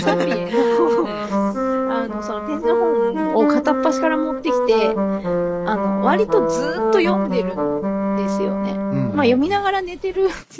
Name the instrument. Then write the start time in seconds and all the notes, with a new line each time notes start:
bassoon
0.00 F3
0.51 A#3
1.02 G#3
1.29 G3
1.53 C4
2.08 G#3
2.61 A#3
3.12 D#4
3.37 D4
3.63 C4
4.45 B3
4.69 A3
4.94 G3
5.23 F3
5.73 G3
6.27 E3
6.75 A3
7.02 G3
7.28 F#3
7.55 D3
7.81 G3